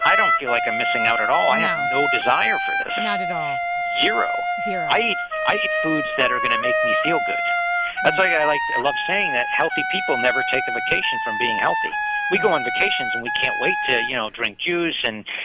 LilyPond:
\new Staff \with { instrumentName = "trumpet" } { \time 4/4 \tempo 4 = 136 e''4 f''2 e''4 | f''4 g''4. f''4.~ | f''1 | dis''2 cis''4 dis''4 |
f''2 fis''4 ais''4 | gis''2 fis''2~ | fis''4 a''2 gis''4 | fis''2 gis''2 | }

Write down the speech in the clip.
I don't feel like i'm missing out at all. I have no. desire for this. Not at all. Zero. Zero. I eat i eat foods that are going to make me feel good. That's right. why i like i love saying that healthy people never take a vacation from being healthy. We go on vacations and we can't wait to you know drink juice and